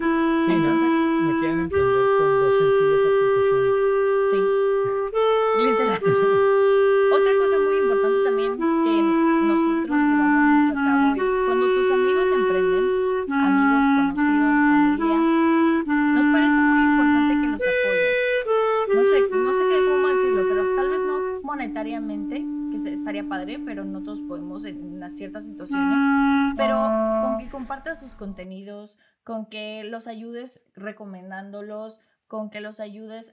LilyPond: \new Staff \with { instrumentName = "clarinet" } { \time 4/4 \tempo 4 = 70 e'2 g'2~ | g'2 a'4 g'4~ | g'2 e'4. d'8~ | d'8 cis'8 fis'2~ fis'8 cis'8~ |
cis'8 d'4 e'4 d'4.~ | d'8 b'4 a'8 g'8 fis'4.~ | fis'4 d'2.~ | d'2 cis'4 a4 | }